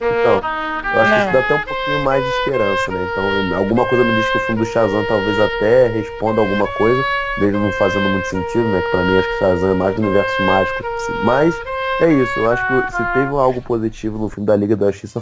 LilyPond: \new Staff \with { instrumentName = "oboe" } { \time 4/4 \tempo 4 = 144 ais4 dis'4 g'4 gis'4 | c''4 b'4 c''4 ais'4~ | ais'4 c''2 ais'4~ | ais'2. c''4 |
cis''2 c''2 | ais'1 | c''2 ais'2 | c''4 cis''4 fis'4 f'4 | }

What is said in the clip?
Então, eu acho não. que isso dá até um pouquinho mais de esperança, né? Então, alguma coisa me diz que o filme do Shazam talvez até responda alguma coisa, mesmo não fazendo muito sentido, né? Que para mim acho que o Shazam é mais do universo mágico. Mas é isso, eu acho que se teve algo positivo no filme da Liga da Justiça